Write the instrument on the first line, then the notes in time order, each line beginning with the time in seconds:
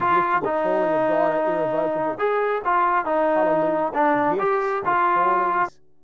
trombone
0.00 F4
0.44 D#4
2.18 G#4
2.64 F4
3.05 D#4
3.94 D4
4.39 G4
4.85 F4